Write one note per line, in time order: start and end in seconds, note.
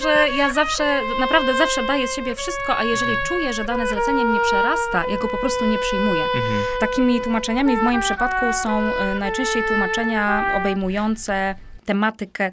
0.00 0.26 C5
0.27 0.53 C#5
0.53 0.78 D#5
0.78 2.35 C5
2.36 3.68 C#5
3.69 3.95 B4
3.95 5.00 A#4
5.00 7.63 B4
7.65 7.91 A4
7.91 8.16 G4
8.16 8.67 F#4
8.67 9.20 B4
9.23 10.26 A4
10.26 10.79 G4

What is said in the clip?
że ja zawsze, naprawdę zawsze daję z siebie wszystko, a jeżeli mhm. czuję, że dane zlecenie mnie przerasta, ja go po prostu nie przyjmuję. Mhm. Takimi tłumaczeniami w moim przypadku są y, najczęściej tłumaczenia obejmujące tematykę